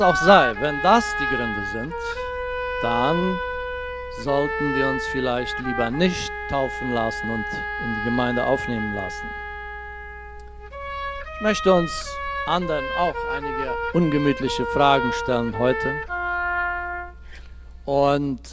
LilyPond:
\new Staff \with { instrumentName = "oboe" } { \time 4/4 \tempo 4 = 112 fis'4 gis'2~ gis'8 ais'8 | b'1 | a'2 gis'8 g'8 gis'4~ | gis'1~ |
gis'1 | cis''4 dis''4. cis''4 c''8~ | c''8 ais'8 a'8 ais'8 c''4 ais'4~ | ais'4 a'4 f'2 | }